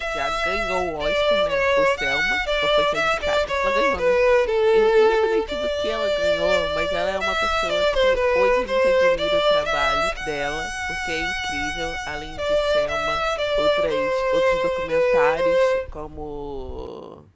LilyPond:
\new Staff \with { instrumentName = "violin" } { \time 4/4 \tempo 4 = 121 e''2 d''4 cis''4 | fis''4 d''4 e''8 d''8 cis''4 | b'4 a'2 d''4~ | d''2~ d''8 e''4 d''8 |
c''8 b'4 c''4 d''4 e''8~ | e''8 fis''2.~ fis''8~ | fis''4 d''4 e''4 d''4 | c''2 b'4 c''4 | }